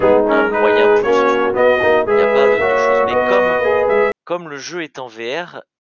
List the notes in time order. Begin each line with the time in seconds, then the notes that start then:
0.00 G#3 B3 D#4 G#4
0.27 C#4 A#4
0.51 D#4 G#4 B4
1.02 A#3 C#4 F#4 C#5
1.53 B3 D#5
1.81 A#3 D#4
2.05 G#3 G#4 B4 E5
2.57 A#3 F#4 C#5
3.09 B3 B4 D#5
3.59 A#3 G#4
3.88 G#3 E5